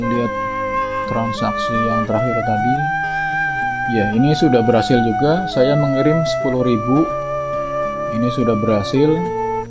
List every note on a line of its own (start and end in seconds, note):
0.01 1.36 C5
1.36 2.05 D5
2.09 2.42 E5
2.42 2.76 F#5
2.76 4.14 G5
4.15 5.51 F#5
5.51 6.55 E5
6.57 8.95 D5
8.95 9.64 A4